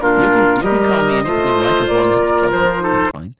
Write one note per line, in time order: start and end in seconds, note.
0.00 0.62 A#2
0.00 0.62 D4
0.00 0.63 F4
0.00 0.60 A#4
0.60 1.25 G3
0.60 1.24 G4
0.60 1.23 A#4
0.60 1.85 D#5
1.23 1.88 A3
1.23 2.79 F4
1.23 2.17 C5
1.86 2.50 A#3
1.86 2.49 D5
2.21 2.82 A#4
2.52 3.11 F3
2.52 3.11 C5
2.79 3.10 D#4
2.79 3.11 A4